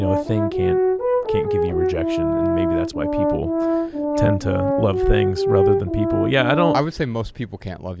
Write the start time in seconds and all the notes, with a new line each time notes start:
0.00 D4
0.26 E4
0.50 F#4
0.99 B4
1.25 A4
1.44 G#4
1.70 F#4
1.92 E4
2.93 D4
3.41 E4
3.93 D4
4.40 C#4
4.87 F#4
5.34 G4
5.85 E4
6.37 D4